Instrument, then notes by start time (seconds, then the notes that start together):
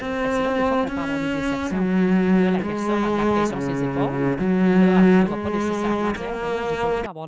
cello
0.00 C4
0.87 C#4
1.70 F#3
2.62 G#3
3.50 C#3
4.38 F#3
5.26 G#3
6.16 A#3